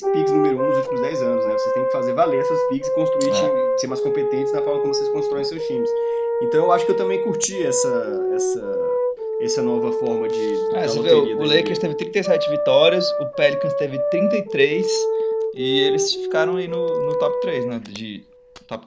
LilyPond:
\new Staff \with { instrumentName = "horn" } { \time 4/4 \tempo 4 = 108 g'4 c''8 b'8 c''2 | b'4 c''2 gis'4~ | gis'2 ais'2~ | ais'4. b'4 fis'4 b'8~ |
b'8 a'2.~ a'8~ | a'2 d''2 | cis''4 d''4 a'2 | g'4 fis'4 b'2 | }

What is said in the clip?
picks número um nos últimos 10 anos, né? Vocês têm que fazer valer essas picks e construir, É. time, ser mais competentes na forma como vocês constroem seus times. Então, eu acho que eu também curti essa, essa, essa nova forma de. É, da você vê, loteria o. Lakers teve 37 vitórias, o Pelicans teve 33 e eles ficaram aí no, no top 3, né? De top